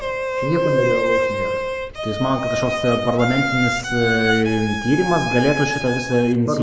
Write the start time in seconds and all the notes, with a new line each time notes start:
0.00 C5
1.95 D#5
3.18 F5
3.83 F#5
4.44 G#5